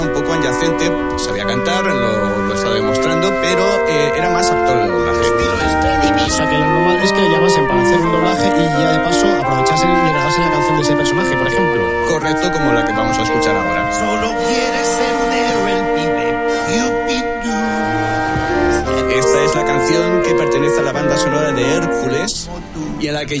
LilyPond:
<<
  \new Staff \with { instrumentName = "flute" } { \time 4/4 \tempo 4 = 86 b'2 d''2 | e''2 f''4 d''4 | g''4 a''4 ais''4. c'''16 f''16~ | f''4. g''4 a''4 ais''8~ |
ais''4. g''2 f''8~ | f''1~ | f''4 g''2 dis''4 | f''8 dis''8 cis''4 c''8 ais'4. | }
  \new Staff \with { instrumentName = "trumpet" } { \time 4/4 fis'2 b'2 | c''2. ais'4~ | ais'4 dis''2 d''8 c''8 | ais'4. c''2 d''8~ |
d''4. ais'4 c''4.~ | c''8 ais'2.~ ais'8~ | ais'2. c''4~ | c''4. ais'8 a'4 f'4 | }
  \new Staff \with { instrumentName = "viola" } { \time 4/4 d'2 g'2~ | g'2 f'2 | dis'4. f'8 g'4 f'8 dis'8 | d'8 dis'8 f'8 g'8 e'8 f'4.~ |
f'4. dis'2~ dis'8~ | dis'8 d'2.~ d'8~ | d'4 dis'4. f'8 g'4 | f'2 dis'8 cis'4. | }
  \new Staff \with { instrumentName = "bassoon" } { \time 4/4 b2 g2 | c'4 ais4 a4 ais4 | dis'8 d'8 c'4 g8 f8 g8 a8 | ais8 c'8 d'8 e'8 c'8 f'8 dis'8 d'8 |
c'8 ais4 dis'8 d'8 c'8 ais8 gis8~ | gis8 ais2.~ ais8~ | ais4 dis'4. d'8 c'8 ais8 | a4 ais4 f4 ais,4 | }
>>